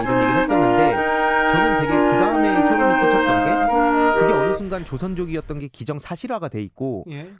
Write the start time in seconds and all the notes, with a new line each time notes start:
0.00 C4 D#4 C5 G#5
0.46 D4 F4 A#4 F5
0.91 D#4 G5
1.85 D4 F4 G#5
2.30 D#4 G5
2.53 D4
2.77 C4 C5
2.99 A#3
3.23 G#3 F5
3.67 A#3 D4 A#4
3.92 D#5
4.12 D#3 G4